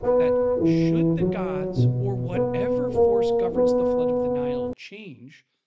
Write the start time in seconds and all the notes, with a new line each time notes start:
0.03 B3
0.59 E3
1.20 F#3
1.76 B2
2.34 B3
2.94 A#3
3.54 B3